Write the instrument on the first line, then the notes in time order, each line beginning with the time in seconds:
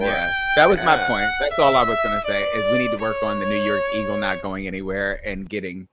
violin
0.00 G5
0.76 F#5
1.50 E5
2.24 D5
2.99 C#5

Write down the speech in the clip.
Yes, that was yeah. my point. That's all I was going to say. Is we need to work on the New York Eagle not going anywhere and getting